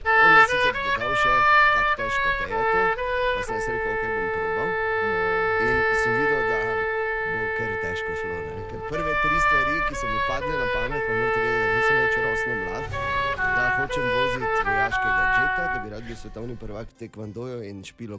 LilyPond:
\new Staff \with { instrumentName = "oboe" } { \time 4/4 \tempo 4 = 121 a'4 b'8 cis''8 d''2 | cis''4 a'4 b'4 a'4~ | a'1~ | a'1~ |
a'2 d''2 | cis''4 b'4 a'2~ | a'2 cis''4 fis'4 | b'4 a'8 g'8 fis'2 | }